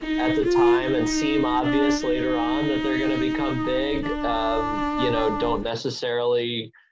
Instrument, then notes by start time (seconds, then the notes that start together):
viola
0.02 D#4
0.43 F4
0.81 D#4
1.62 D4
2.00 D#4
4.02 D4